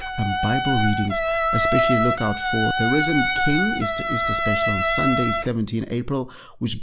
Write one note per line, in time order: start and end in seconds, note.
0.00 1.09 F#5
1.09 2.17 E5
2.17 3.80 F#5
3.80 5.44 E5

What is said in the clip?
and Bible readings. Especially look out for the Risen King Easter, Easter special on Sunday, 17 April, which